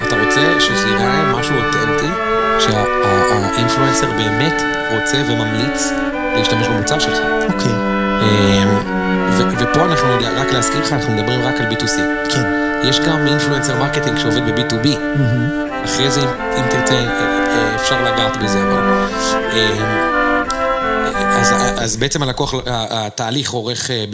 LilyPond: <<
  \new Staff \with { instrumentName = "oboe" } { \time 4/4 \tempo 4 = 88 d''4. e''8 fis''4 e''4 | d''4 e''4 fis''2~ | fis''4 g''4 fis''4 e''4~ | e''4 fis''8 e''8 d''4 e''4 |
fis''2 f''2~ | f''2. e''4 | f''2 e''4 d''4 | c''4 d''4 e''4 d''4 | }
  \new Staff \with { instrumentName = "oboe" } { \time 4/4 a'4 b'8 cis''8 d''4 cis''4 | b'4 a'2.~ | a'4 b'4 fis'4 b'4~ | b'4 ais'4 fis'8 b'8 a'4~ |
a'1~ | a'2. g'4 | a'4 g'2~ g'8 f'8 | e'8 a'8 g'8 f'8 e'8 fis'8 g'4 | }
  \new Staff \with { instrumentName = "cello" } { \time 4/4 fis'4 g'4 a'4. g'8 | fis'4 e'4 d'2~ | d'1 | cis'8 b8 cis'4 d'8 g'8 fis'8 e'8 |
d'1~ | d'1 | c'4 d'4 c'4 b4 | c'8 f'8 e'8 d'8 c'8 a8 b4 | }
  \new Staff \with { instrumentName = "cello" } { \time 4/4 d'4 g4 d4 a4 | b4 cis'4 d'2 | cis'4 b4 a4 g4~ | g4 fis4 b4 cis'4 |
d'2. d4~ | d2 d'4 c'16 b8. | a4 b4 c'4 g4 | a4 b4 c'4 g4 | }
>>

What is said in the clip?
אתה רוצה שזה ייראה משהו אותנטי, שה influencer באמת רוצה וממליץ להשתמש במוצר שלך. אוקיי. אמ, ופה אנחנו, רק להזכיר לך, אנחנו מדברים רק על B2C. כן. יש גם influencer marketing שעובד ב-B2B. Mm-hmm. אחרי זה, אם, אם תרצה, אה, אה, אפשר לגעת בזה, אבל... אה, אז, אז בעצם הלקוח, התהליך אורך